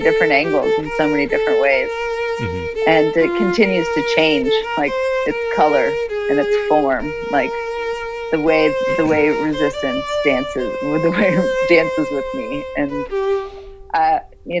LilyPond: \new Staff \with { instrumentName = "violin" } { \time 4/4 \tempo 4 = 142 a'4 g'8 a'8 ais'4 a'4 | ais'2~ ais'8 a'4 f'8~ | f'8 ais'2 a'8 ais'8 c''8~ | c''8 ais'2 gis'4.~ |
gis'8 ais'2.~ ais'8 | c''4. ais'4 c''8 d''4~ | d''4 c''2.~ | c''2~ c''8 b'8 g'4 | }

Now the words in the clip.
different angles and so many different ways. Hmm And it continues to change, like its color and its form, like the way the way resistance dances with the way dances with me. And uh, you